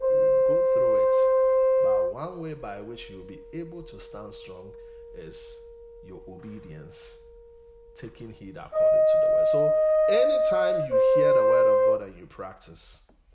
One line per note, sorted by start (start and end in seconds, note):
0.00 2.17 C5
2.17 8.71 A#4
8.72 10.90 D#5
10.90 11.99 C5